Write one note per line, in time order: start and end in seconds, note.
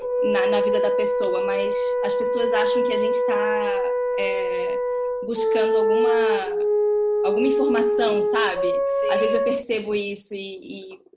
0.00 5.35 B4
5.35 6.42 A4
6.43 8.53 G#4
8.53 9.60 C#5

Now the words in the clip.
Na, na vida da pessoa. Mas as pessoas acham que a gente está é, buscando alguma alguma informação, sabe? Sim. Às vezes eu percebo isso e, e,